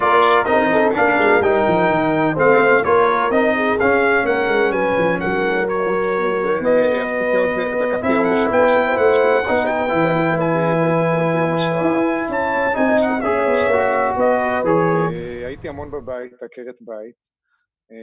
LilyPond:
<<
  \new Staff \with { instrumentName = "trumpet" } { \time 4/4 \tempo 4 = 127 d''4 dis''4 f''4 g''4~ | g''4 f''4 cis''4 dis''4 | f''4 fis''4 gis''4 fis''4 | cis''2 dis''2~ |
dis''4 e''8 fis''8 g''4 fis''4~ | fis''8 g''4. gis''2~ | gis''2 a''4 gis''8 fis''8 | e''2 dis''4 cis''4 | }
  \new Staff \with { instrumentName = "horn" } { \time 4/4 ais'4. a'8 ais'2~ | ais'4 c''4 ais'4. gis'8~ | gis'4 ais'4 b'4 ais'4~ | ais'2 b'2~ |
b'4 a'4 b'8. c''4~ c''16 | b'1~ | b'2 cis''4 dis''4 | cis''2 b'2 | }
  \new Staff \with { instrumentName = "trombone" } { \time 4/4 f'4 dis'4 d'4 dis'4~ | dis'4 c'4 f'4 dis'4 | cis'1 | fis'1~ |
fis'4 e'2. | dis'4 e'2.~ | e'2. dis'4 | gis'4 fis'2 gis'4 | }
  \new Staff \with { instrumentName = "tuba" } { \time 4/4 ais4 c'4 ais8 gis8 g8 f8 | dis4 a4 ais4 c'4 | cis'4 ais8 gis8 fis8 f8 fis4~ | fis2 b2~ |
b4 c'4 b4 a4 | b4 e2.~ | e4 e'4 cis'4 c'4 | cis'8 b8 ais4 b4 e4 | }
>>